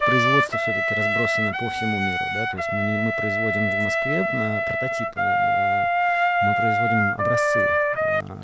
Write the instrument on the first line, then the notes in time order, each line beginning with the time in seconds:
trumpet
0.00 D5
0.51 E5
1.52 F#5
2.57 E5
5.16 F5
7.17 D5
7.95 D#5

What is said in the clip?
производство все-таки разбросано по всему миру, да, то есть мы не мы производим в Москве а, прототипы, а, мы производим образцы. А,